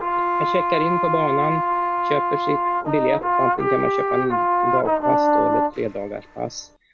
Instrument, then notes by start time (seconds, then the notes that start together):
trombone
0.00 F4
2.85 D#4
3.21 F4
3.58 G4
4.29 F4
4.85 D#4
5.00 D4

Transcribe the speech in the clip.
man checkar in på banan, köper sitt biljett, antingen kan man köpa en dagpass då, eller ett flerdagarspass